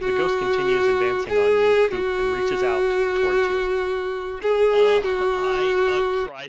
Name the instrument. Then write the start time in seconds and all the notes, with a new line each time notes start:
violin
0.00 F#4
1.29 G#4
1.91 F#4
4.42 G#4
5.03 F#4